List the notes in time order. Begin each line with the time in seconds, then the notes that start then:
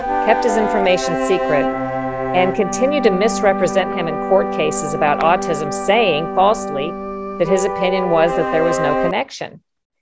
0.00 B3 D4 G4 G5
0.46 F5
0.86 C4 E5
1.72 C3
2.56 G3 B3 D5
7.42 G4 B4
8.27 C4 C5 D#5